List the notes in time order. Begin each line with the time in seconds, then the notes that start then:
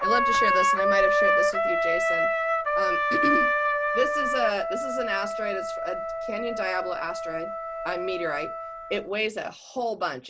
0.00 C#5
0.77 D5
1.53 E5
2.65 D5
4.55 E5